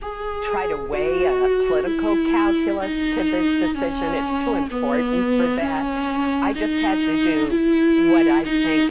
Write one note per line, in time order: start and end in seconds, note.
0.02 0.92 G#4
0.92 1.85 F#4
1.85 2.79 E4
2.82 3.75 D#4
3.75 4.68 C#4
4.70 5.60 B3
5.60 6.54 C#4
6.55 7.49 D#4
7.50 8.44 E4
8.45 8.89 D#4